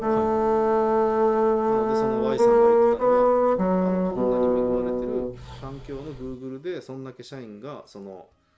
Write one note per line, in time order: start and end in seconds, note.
0.00 2.37 A3
2.37 2.96 A#3
2.98 3.57 B3
3.57 4.13 F#3
4.13 5.32 B2